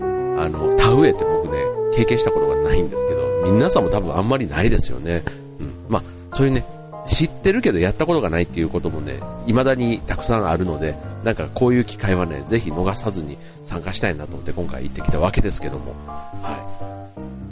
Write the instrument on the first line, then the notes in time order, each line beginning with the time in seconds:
horn
0.00 F#4
0.59 G4
1.17 A4
1.47 B4
1.74 A4
2.91 B4
4.06 A4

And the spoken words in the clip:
あ、あの、田植えって僕ね、経験したことがないんですけど、皆さんも多分あんまりないですよね。うん、まあ、そういうね、知ってるけどやったことがないっていうこともね、未だにたくさんあるので、なんかこういう機会はね、ぜひ逃さずに参加したいなと思って今回行ってきたわけですけども、は